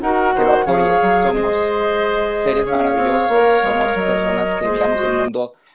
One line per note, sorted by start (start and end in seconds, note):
0.00 0.34 D#4
0.00 0.67 F#4
0.00 0.34 A#4
0.00 0.66 F#5
0.34 0.66 D#3
0.34 0.65 C5
0.65 0.99 F3
0.65 3.31 G#4
0.65 1.31 C#5
0.65 1.32 F5
1.02 1.32 F#3
1.32 2.64 G#3
1.32 2.65 C5
1.32 2.65 D#5
2.64 2.96 C#4
2.64 4.63 C#5
2.64 3.98 F5
2.96 3.28 C4
3.28 3.61 A#3
3.28 4.63 A#4
3.62 3.95 G#3
3.95 4.60 F#3
3.95 5.28 D#5
4.62 5.28 G#3
4.62 4.94 G#4
4.62 5.28 C5
4.94 5.27 F#4